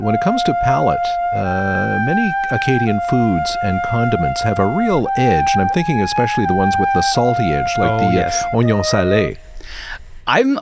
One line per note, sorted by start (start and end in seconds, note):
0.00 1.43 F5
1.43 2.86 G5
2.86 5.00 F5
5.03 5.73 G5
5.73 6.44 G#5
6.44 7.14 G5
7.14 8.57 F5
8.59 9.30 D#5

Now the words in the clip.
when it comes to palate, uh, many Acadian foods and condiments have a real edge. And I'm thinking especially the ones with the salty edge, like Oh, the yes. uh, oignon salé. I'm